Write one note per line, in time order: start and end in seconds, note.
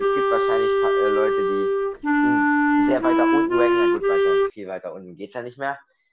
0.00 1.96 G4
2.03 2.99 D4
2.99 3.48 E4
3.48 3.98 F4
4.00 4.50 G4